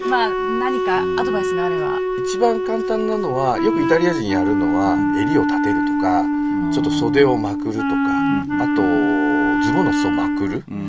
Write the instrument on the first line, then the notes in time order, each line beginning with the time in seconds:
clarinet
0.00 F#4
3.53 E4
4.24 D4
7.74 C#4
8.46 D4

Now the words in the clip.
まあ、何かアドバイスがあれば、一番簡単なのは、よくイタリア人やるのは、襟を立てるとか、ちょっと袖をまくるとか、あと、ズボンの裾をまくる